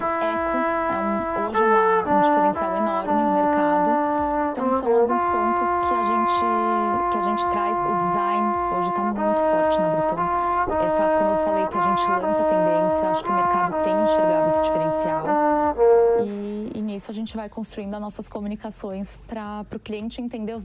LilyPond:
\new Staff \with { instrumentName = "trombone" } { \time 4/4 \tempo 4 = 118 e'2. a'4 | d'4 e'4 d'2~ | d'4 c'8 ais8 f'2~ | f'1~ |
f'2 dis'2 | f'4 dis'2 f'4 | dis'2 f'4 dis'4~ | dis'2 d'4 ais4 | }